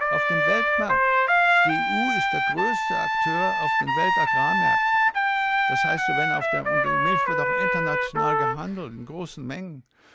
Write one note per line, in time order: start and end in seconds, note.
0.00 0.86 D5
0.88 1.27 C5
1.27 1.69 F5
1.69 2.54 G5
2.57 3.85 A5
3.86 4.26 A#5
4.26 5.12 A5
5.14 5.97 G5
5.97 6.40 F#5
6.40 6.61 E5
6.64 6.85 D5
6.85 7.26 C#5
7.26 8.11 B4
8.15 8.58 A4